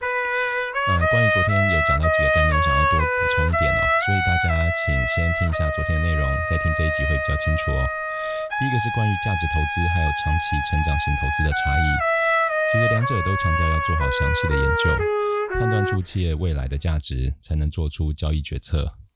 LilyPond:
\new Staff \with { instrumentName = "trumpet" } { \time 4/4 \tempo 4 = 120 b'4. cis''8 dis''4 e''4 | dis''4 cis''4 b'4 e''4 | fis''4 e''2 dis''4~ | dis''1~ |
dis''4 gis''2.~ | gis''2. fis''4 | e''4 dis''4 cis''2 | b'4 ais'4 gis'4 fis'4 | }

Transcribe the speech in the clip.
那关于昨天有讲到几个概念，我想要多补充一点哦。所以大家请先听一下昨天的内容，再听这一集会比较清楚哦。第一个是关于价值投资还有长期成长型投资的差异。其实两者都强调要做好详细的研究，判断出企业未来的价值，才能做出交易决策。